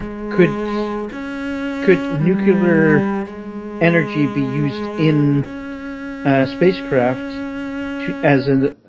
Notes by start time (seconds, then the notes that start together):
0.00 G#3
1.12 C#4
2.19 G3
3.25 G#3
5.44 C#4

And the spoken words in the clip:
could could nuclear energy be used in a spacecraft to, as a